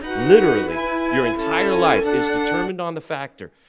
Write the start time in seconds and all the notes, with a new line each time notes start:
0.00 D#4 F#4 B4 F#5
0.67 E4 G#5
1.35 C#4 A4 A5
1.70 G#5
2.01 D4 F#5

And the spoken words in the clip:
Literally, your entire life is determined on the factor